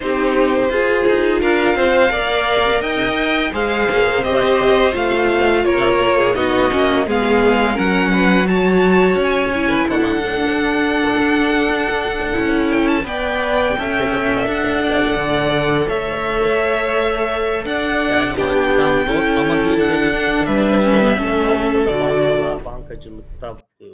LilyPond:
<<
  \new Staff \with { instrumentName = "violin" } { \time 4/4 \tempo 4 = 85 c''2 f''2 | g''4 f''4 dis''4 f''4 | cis''4 dis''4 f''4 fis''4 | a''4 gis''4 fis''2~ |
fis''2 g''16 a''16 g''4.~ | g''8 fis''2 e''4.~ | e''4 fis''4 g''2 | fis''4 e''2 d''4 | }
  \new Staff \with { instrumentName = "violin" } { \time 4/4 g'4 gis'4 ais'8 c''8 d''4 | dis''4 c''2. | ais'8. gis'16 fis'4 gis'4 ais'8 b'8 | cis''4.~ cis''16 b'16 a'2~ |
a'2~ a'8 d''4 e''8~ | e''4 d''4. cis''4.~ | cis''4 d''4 g'4 a'4~ | a'4 b'4 a'2 | }
  \new Staff \with { instrumentName = "viola" } { \time 4/4 dis'4 f'2 ais'4~ | ais'4 gis'4 g'4 f'4~ | f'4 dis'8 cis'8 b4 cis'4 | fis'4. e'4 d'4.~ |
d'4. e'4 b'4 a'8~ | a'1~ | a'2 d'4 e'4~ | e'8 d'4 cis'16 b16 cis'4 fis'4 | }
  \new Staff \with { instrumentName = "cello" } { \time 4/4 c'4 f'8 dis'8 d'8 c'8 ais4 | dis'4 gis8 ais8 c'4 a4 | ais4 b8 ais8 gis4 fis4~ | fis4 cis'4 d'2~ |
d'4. cis'4 b4 cis'8~ | cis'8 d'4 d4 a4.~ | a4 d'4 b4 cis'4 | d'4 g4 a4 d4 | }
>>